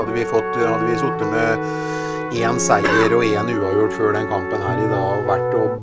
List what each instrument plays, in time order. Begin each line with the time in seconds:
0.00 tuba F#3, trombone F#4, horn A4, trumpet C#5
0.59 tuba E3
1.17 tuba D#3, trumpet B4
2.33 tuba F3, trombone C#4, horn G#4, trumpet C#5
3.48 tuba F#3, horn F#4, trumpet A4
4.64 tuba B2, trombone D4
5.20 trombone B3